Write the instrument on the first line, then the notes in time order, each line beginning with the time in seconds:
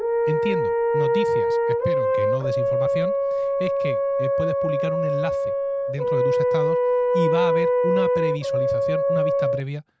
horn
0.00 A#4
1.79 C5
2.41 C#5
5.98 B4
8.41 C#5